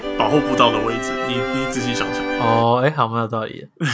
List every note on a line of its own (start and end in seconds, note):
0.00 0.87 B3
0.00 0.87 D4
0.00 2.63 G4
0.00 0.87 D5
0.87 1.75 C4
0.87 1.32 E5
1.32 1.74 F5
1.74 2.63 B3
1.74 2.63 D4
1.74 2.62 G5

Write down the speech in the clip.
保护不到的位置。你你仔细想想。哦，哎，好，没有道理。